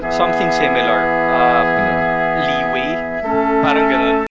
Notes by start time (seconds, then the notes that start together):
0.00 E3 B3 G#4 E5
3.21 A3 C#4 A4